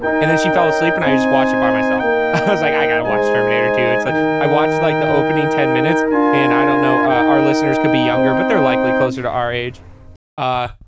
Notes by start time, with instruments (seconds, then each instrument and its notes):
0.00 tuba D#4, trombone D#4, horn A#4, trumpet G5
0.49 tuba C#4
1.00 tuba C4, horn C5, trumpet G#5
1.99 tuba A#3, horn A#4, trumpet G5
3.03 tuba G#3, horn C5, trumpet G#5
4.05 tuba D#3, horn A#4, trumpet G5
5.08 tuba D#4
6.09 tuba D4, trombone F4, trumpet G#5
7.09 trombone D#4, tuba D#4, trumpet G5
8.12 tuba C4, horn C5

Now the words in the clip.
And then she fell asleep, and I just watched it by myself. I was like, I gotta watch Terminator 2. It's like I watched like the opening 10 minutes, and I don't know. Uh, our listeners could be younger, but they're likely closer to our age. Uh,